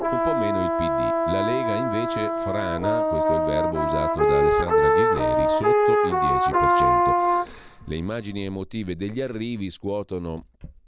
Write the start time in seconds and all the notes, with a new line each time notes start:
0.00 E4
2.81 D#4
3.74 E4
4.18 G#4
4.69 A4
5.18 D#4
5.62 G#4
6.11 F#4
6.53 F4